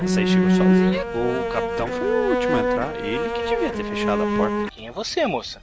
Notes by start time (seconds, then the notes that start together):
0.00 F#3
0.93 A#3
1.87 B3
2.83 A#3
3.73 G#3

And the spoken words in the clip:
Essa aí chegou sozinha. O capitão foi o último a entrar. Ele que devia ter fechado a porta. Quem é você, moça?